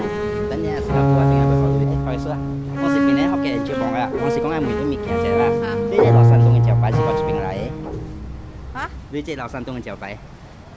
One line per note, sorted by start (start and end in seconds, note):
0.00 0.90 G#3
0.90 2.75 C#3
2.75 3.67 C#4
3.67 4.13 C4
4.17 4.63 A#3
4.64 5.06 G#3
5.06 5.98 A#3
6.01 6.93 A#2
6.93 7.85 D#3